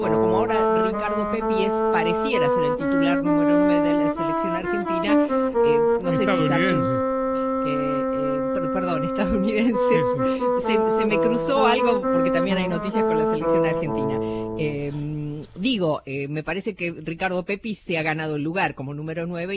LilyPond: \new Staff \with { instrumentName = "bassoon" } { \time 4/4 \tempo 4 = 130 a,4 a4 gis4 a4~ | a4 b4 cis'4 d'4~ | d'4 e'4 f'8 e'8 d'8 c'8 | ais4 c'2.~ |
c'1~ | c'4 b4 c'8 b8 a4 | e4 a8 b8 c'4 fis8 gis8 | a4 e4 a,2 | }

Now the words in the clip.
bueno, como ahora Ricardo Pepi es, pareciera ser el titular número uno de la selección argentina, no sé si. Sargent... eh, eh, per- perdón, estadounidense, Sí, Se, se me cruzó algo, porque también hay noticias con la selección argentina. Eh, digo, eh, me parece que Ricardo Pepi se ha ganado el lugar como número 9